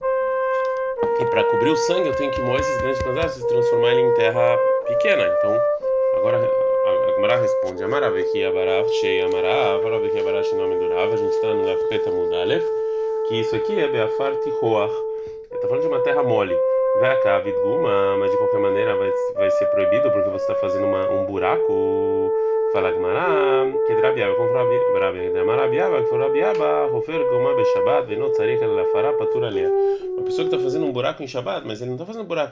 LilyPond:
\new Staff \with { instrumentName = "horn" } { \time 4/4 \tempo 4 = 62 c''4 ais'4 c''4. ais'8~ | ais'8 c''8 d''4 c''2 | a'1~ | a'1 |
b'4 c''4 b'2 | d''4 cis''4 a'2 | g'8 a'8 b'4 a'2 | b'4 a'4. g'8 fis'4 | }